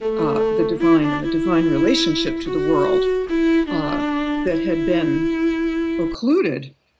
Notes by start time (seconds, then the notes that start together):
0.00 A3
0.80 E4
1.03 D4
1.23 E4
2.45 F#4
3.29 E4
3.66 D4
4.51 E4